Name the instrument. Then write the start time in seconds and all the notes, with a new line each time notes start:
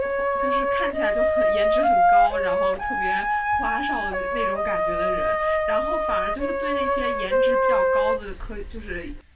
flute
0.00 C#5
0.92 D#5
1.82 F5
2.30 C#5
2.78 G#5
4.12 C#5
4.55 D#5
6.38 C#5
7.30 C5